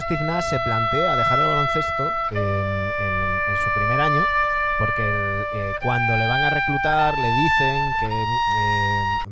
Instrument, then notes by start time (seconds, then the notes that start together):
oboe
0.00 E5
2.34 D5
5.81 G5
6.98 A5
8.09 A#5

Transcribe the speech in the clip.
Steve Nash se plantea dejar el baloncesto en, en- en su primer año porque el, eh, cuando le van a reclutar le dicen que eh,